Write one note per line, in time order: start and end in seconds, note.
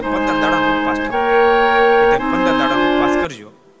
0.00 1.10 G#3
0.00 1.09 D#4
0.00 1.10 C5
0.00 1.11 G#5
1.10 2.18 A#3
1.10 2.18 A#4
1.10 2.18 C#5
1.10 2.17 G5
2.17 2.69 C4
2.17 2.71 D#4
2.17 3.25 C5
2.17 3.25 G#5
2.69 3.24 D4
2.69 3.25 F4